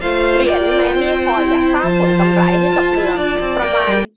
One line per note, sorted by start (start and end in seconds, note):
0.00 0.46 A3
0.00 1.36 F4
0.00 0.45 C5
0.00 0.45 F5
0.45 0.94 A#3
0.45 0.90 D5
0.45 1.81 G5
0.92 1.82 C4
0.92 3.15 C5
1.36 1.80 E4
1.80 2.72 F3
1.80 3.60 F4
1.80 3.60 A5
2.72 2.94 F4
2.95 3.16 E4
3.15 3.39 D4
3.15 4.05 D5
3.39 3.62 C4
3.60 3.86 A#3
3.60 4.05 A#4
3.60 4.05 G5
3.86 4.05 G3